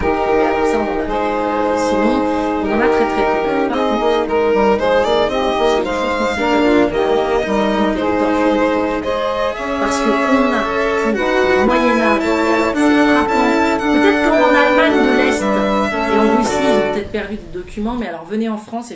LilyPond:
<<
  \new Staff \with { instrumentName = "violin" } { \time 4/4 \tempo 4 = 113 ais'2 c''2~ | c''4 ais'2 dis''4 | ais'4 c''8 d''8 dis''4 f''4~ | f''4 dis''2 c''4~ |
c''4 dis''4 e''2~ | e''4 fis''4 gis''4 a''4 | fis''4 a''4 fis''4 g''4 | fis''4 e''2 d''4 | }
  \new Staff \with { instrumentName = "saxophone" } { \time 4/4 g'2 gis'2~ | gis'4 g'2 gis'4 | ais'4 gis'4 g'4 c''4 | ais'8 f'8 g'4 ais'4 gis'4~ |
gis'4 c''4 cis''2~ | cis''4 b'2 cis''4 | a'2. b'4 | fis'4 b'4 a'2 | }
  \new Staff \with { instrumentName = "cello" } { \time 4/4 dis'1~ | dis'1~ | dis'1 | d'4 ais4 dis'2~ |
dis'4 gis'2. | a'4 fis'4 e'2 | d'4 e'4 d'2~ | d'2 cis'4 fis'4 | }
  \new Staff \with { instrumentName = "bassoon" } { \time 4/4 dis2 gis2~ | gis4 dis4 dis'8 cis'8 c'8 ais8 | gis8 g8 gis8 ais8 c'8 ais8 gis4 | ais4 dis4 g4 gis4~ |
gis2 cis'2~ | cis'4 dis'4 e'4 a4 | d'4 cis'4 d'4 b4 | a4 g4 a4 d4 | }
>>